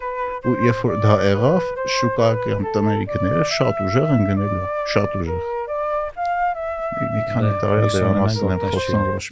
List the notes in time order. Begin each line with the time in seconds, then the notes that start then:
0.00 B4
0.42 C5
0.87 D5
1.32 B4
1.75 C5
2.17 B4
2.62 A4
3.06 D5
3.50 E5
4.36 D5
5.26 A#4
5.67 D5
6.16 F5
6.54 E5
7.41 D5
8.34 A#4
8.75 C5